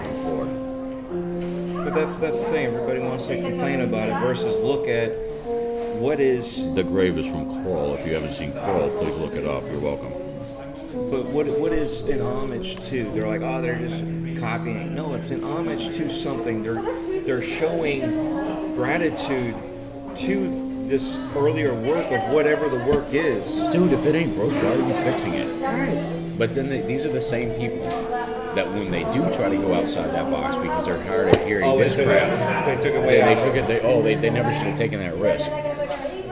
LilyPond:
\new Staff \with { instrumentName = "tuba" } { \time 4/4 \tempo 4 = 55 c'4 f4 ais4 f4 | a4 ais4 c'4 cis'4 | gis4 cis'4 b8 a8 gis8 fis8 | e2 e'2~ |
e'8 dis'4 cis'4 c'4 cis'8~ | cis'4. dis'4 e'4 e8~ | e8 a2~ a8 d'8 cis'8 | b8 a8 g4 a4 d4 | }